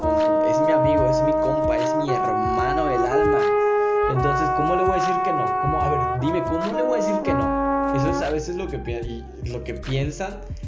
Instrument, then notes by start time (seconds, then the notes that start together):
trombone
0.00 D#4
2.07 F#4
3.10 G#4
4.15 F#4
6.20 E4
6.71 D#4
7.22 C#4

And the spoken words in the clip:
es mi amigo, es mi compa, es mi hermano del alma. Entonces, ¿cómo le voy a decir que no? ¿Cómo, a ver, dime, ¿cómo le voy a decir que no? Eso es a veces lo que, lo que piensan